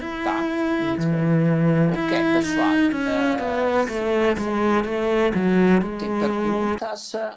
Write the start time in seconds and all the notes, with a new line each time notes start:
0.00 E4
0.97 E3
1.94 E4
2.43 D#4
2.91 C#4
3.38 B3
3.88 A3
4.37 G#3
4.84 A3
5.34 F#3
5.81 G#3